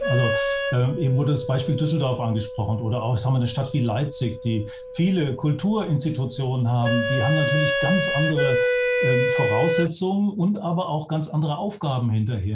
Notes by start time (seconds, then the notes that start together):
0.00 C#5
0.76 B4
6.83 C#5
8.35 B4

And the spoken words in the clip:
Also äh, eben wurde das Beispiel Düsseldorf angesprochen oder auch sagen wir eine Stadt wie Leipzig, die viele Kulturinstitutionen haben. Die haben natürlich ganz andere äh, Voraussetzungen und aber auch ganz andere Aufgaben hinterher.